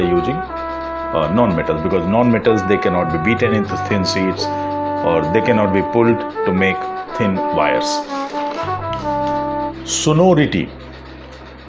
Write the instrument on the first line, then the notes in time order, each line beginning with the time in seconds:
trombone
0.00 F#4
0.49 E4
2.47 F#4
3.42 G4
3.69 F#4
3.89 E4
4.40 D4
6.34 A4
6.57 F#4
7.10 E4
7.33 D4
8.06 C#4
8.31 D4
8.55 E4
8.66 F#4
8.80 E4
9.01 D4